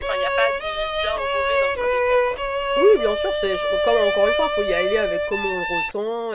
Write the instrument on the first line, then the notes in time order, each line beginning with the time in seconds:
violin
0.01 C#5
0.60 D#5
1.17 C#5
1.75 B4
2.37 C#5
2.96 D5
5.31 A5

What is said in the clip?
enfin, il n'y a pas de bien ou mauvais dans tous les cas, quoi. Oui bien sûr c'est comme encore une fois faut y aller avec comment on le ressent